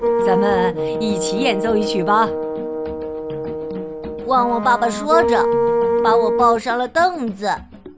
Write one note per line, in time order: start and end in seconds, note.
0.00 0.72 A#3
0.72 4.35 D#3
4.35 5.08 G#3
5.08 6.55 A#3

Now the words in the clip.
咱们一起演奏一曲吧。旺旺爸爸说着，把我抱上了凳子，